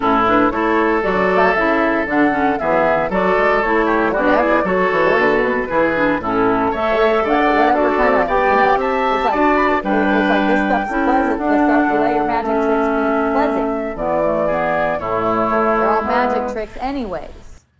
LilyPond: <<
  \new Staff \with { instrumentName = "flute" } { \time 4/4 \tempo 4 = 116 a'8 b'8 cis''4 d''4 e''4 | fis''4 e''4 d''4 cis''4 | d''4 cis''4 b'2 | a'4 e''4 fis''4 d''4 |
g''4 a''4. b''16 a''16 g''4~ | g''2 fis''2 | e''2. d''4~ | d''4 cis''2 b'4 | }
  \new Staff \with { instrumentName = "oboe" } { \time 4/4 e'4 a'2.~ | a'4 gis'4 a'4. g'8 | fis'8 gis'8 a'2 gis'4 | e'4 cis''4 d''4 a'4 |
d''4 e''4 d''4 b'4~ | b'4 a'2.~ | a'1 | gis'4 e'2. | }
  \new Staff \with { instrumentName = "clarinet" } { \time 4/4 cis'8 d'8 e'4 fis'4 e'4 | d'8 cis'8 b4 fis'4 e'4 | d'8 e'8 fis'2 e'8 d'8 | cis'4 a'2 fis'4 |
g'2 fis'4 d'4~ | d'4 e'4 d'2 | cis'2. b8 a8 | b4 a2 b4 | }
  \new Staff \with { instrumentName = "bassoon" } { \time 4/4 a,4 a4 fis4 cis4 | d4 e4 fis8 gis8 a4 | b4 fis8 e8 d8 b,8 e4 | a,4 a4 d'4. c'8 |
b4 c'4 d'4 g4~ | g4 cis'4 d'4 d4 | a2. e4~ | e4 a,4 a4 gis4 | }
>>